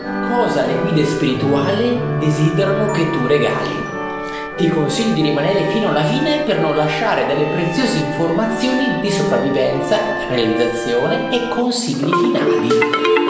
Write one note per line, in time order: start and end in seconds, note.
0.00 0.66 G3
0.00 1.29 B3
0.00 0.66 D4
0.00 0.67 G4
0.66 1.30 E3
0.66 1.95 G4
0.66 1.31 B4
1.31 1.93 A2
1.31 3.89 A3
1.31 1.95 C#5
1.93 3.86 D3
1.93 3.88 F#4
1.93 5.18 D5
3.88 4.54 F#3
3.88 4.53 D4
3.88 4.53 A4
4.53 4.87 G3
4.53 5.98 G4
4.53 4.84 B4
4.84 5.18 A3
4.84 5.16 C5
5.18 5.49 A#3
5.18 6.13 D5
5.18 5.84 A#5
5.49 5.81 C4
5.81 6.14 D4
5.81 6.47 A5
5.99 6.47 F#4
6.13 6.80 D#4
6.13 6.45 C5
6.46 8.41 G4
6.46 7.11 A#4
6.46 7.11 G5
6.80 7.12 D4
7.12 7.76 C4
7.12 7.75 D#5
7.12 8.25 A5
7.75 9.05 D4
7.75 10.98 D5
8.28 8.41 A#5
8.41 9.05 F#4
8.41 9.05 A5
9.05 9.70 G3
9.05 9.66 G4
9.05 9.69 A#5
9.66 10.00 D4
9.66 10.95 F4
9.66 10.34 A5
10.00 10.32 C4
10.34 10.99 A#3
10.34 11.62 G5
10.99 11.62 C4
10.99 11.62 E4
10.99 11.31 C5
11.31 11.62 A#4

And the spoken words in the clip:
Cosa le guide spirituali desiderano che tu regali. Ti consiglio di rimanere fino alla fine per non lasciare delle preziose informazioni di sopravvivenza, realizzazione e consigli finali.